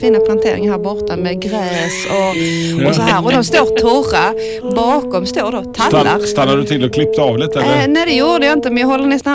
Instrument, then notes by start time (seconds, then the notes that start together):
tuba
0.01 A3
0.56 G#3
1.15 F#3
2.32 E3
3.48 A3
4.61 B3
5.78 G#3
6.90 A3
8.07 A#3